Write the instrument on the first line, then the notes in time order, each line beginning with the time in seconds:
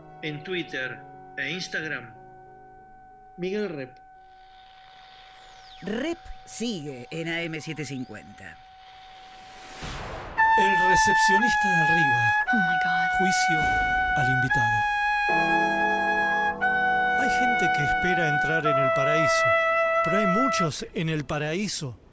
trumpet
0.00 F#5
10.37 A5
11.40 G#5
12.46 F#5
14.48 G#5
16.60 F#5
18.63 E5